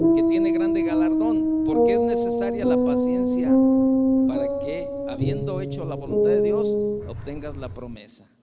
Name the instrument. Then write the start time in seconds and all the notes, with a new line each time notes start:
tuba
0.00 E4
0.87 D#4
1.73 A#3
2.62 B3
3.45 C4
4.32 C#4
5.21 C#3
6.09 G#3